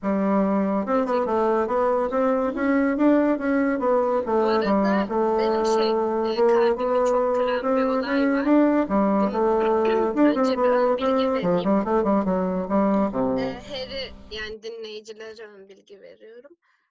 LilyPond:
\new Staff \with { instrumentName = "bassoon" } { \time 4/4 \tempo 4 = 142 g2 c'8 b8 a4 | b4 c'4 cis'4 d'4 | cis'4 b4 a4 g4 | a2. ais4 |
b2 c'4 cis'4 | d'4 g4 a2 | d'8 c'8 b4 c'4 f8 g8 | a8 g8 fis4 g4 c4 | }